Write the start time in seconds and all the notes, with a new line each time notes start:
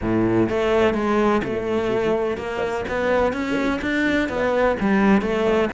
0.01 A2
0.49 A3
0.94 G#3
1.44 A3
2.37 A#3
2.88 B3
3.32 C#4
3.81 D4
4.29 B3
4.80 G3
5.21 A3